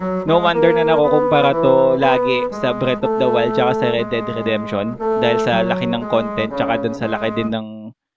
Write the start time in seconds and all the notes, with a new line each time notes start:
0.00 F#3
0.26 G#3
0.53 A#3
1.01 B3
1.50 E3
1.99 B3
2.50 G#3
3.00 A3
3.96 G#3
4.98 A3
5.50 F#3
5.99 G#3
6.49 C#3
7.00 G#3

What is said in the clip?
no wonder na nakukumpara to lagi sa Breath of the Wild tsaka sa Red Dead Redemption dahil sa laki ng content tsaka dun sa laki din ng